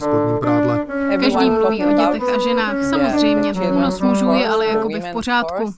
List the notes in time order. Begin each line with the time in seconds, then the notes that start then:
0.00 D3
0.42 D4
0.87 C#4
1.32 A3
1.78 D4
2.18 B3
2.66 C#4
3.10 D4
3.54 F#3
3.99 G3
4.42 A3